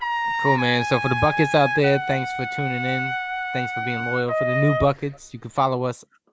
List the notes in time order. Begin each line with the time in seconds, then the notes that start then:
0.00 A#5
0.57 G#5
1.82 F#5
4.27 D#5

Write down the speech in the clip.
Cool, man. So for the buckets out there, thanks for tuning in. Thanks for being loyal. For the new buckets, you can follow us